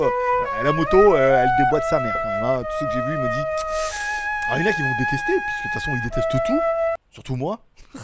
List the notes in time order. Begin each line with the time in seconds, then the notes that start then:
0.01 B4
0.45 C#5
0.86 D#5
1.09 E5
1.30 F#5
1.71 E5
2.60 D#5
3.90 G#5
6.10 E5